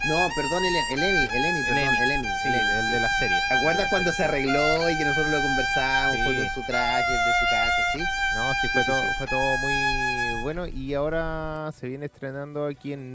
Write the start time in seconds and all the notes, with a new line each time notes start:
0.00 G#5
0.30 A#5
0.96 G5
1.28 G#5
2.22 G5
4.47 F5
4.80 G5
6.70 F5
7.98 G5
9.26 G#5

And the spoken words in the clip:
No, perdón, el, el Emmy, el Emmy, perdón, el Emmy. Sí, el, Emmy, el sí. de las series. ¿Te acuerdas cuando se arregló y que nosotros lo conversamos? Fue con su traje de su casa, ¿sí? No, sí, fue, todo, fue todo muy bueno y ahora se viene estrenando aquí en